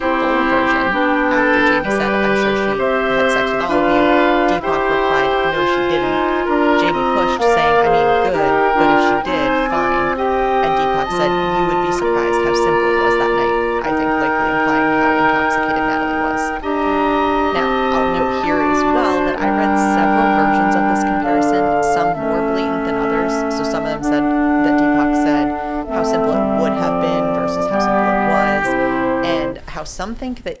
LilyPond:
<<
  \new Staff \with { instrumentName = "flute" } { \time 4/4 \tempo 4 = 65 c''4 g''2 e''4 | f''4 g''4 gis''4 ais''4 | f''4 g''4 gis''4 g''4 | a''4 ais''2 g''4~ |
g''2 ais''4 a''4~ | a''4 g''2 f''4 | e''2 fis''2 | e''4 d''2 c''4 | }
  \new Staff \with { instrumentName = "oboe" } { \time 4/4 g'4. a'8 b'4 c''4 | b'4 c''2 ais'8 dis''8 | d''8 c''8 ais'4 c''8 d''8 dis''4~ | dis''4 d''2 ais'4~ |
ais'2 dis''2 | d''8 c''8 ais'2 a'4~ | a'1~ | a'2 g'2 | }
  \new Staff \with { instrumentName = "clarinet" } { \time 4/4 e'4 d'4 g'2 | f'4 g'4 f'2 | ais'8 gis'8 g'8 f'8 dis'8 f'8 g'4 | f'2. dis'4~ |
dis'2 g'2 | fis'4 d'2. | cis'2 d'2 | c'2 b4 e'4 | }
  \new Staff \with { instrumentName = "bassoon" } { \time 4/4 c'4 b4 g4 c'4 | d'4 e'4 f'8 dis'8 d'8 c'8 | ais4 dis'8 d'8 c'2 | f4 ais2 dis'4~ |
dis'2 d'4 c'4 | d'4 g2 d4 | a2 d'2 | a8 g8 f4 g4 c4 | }
>>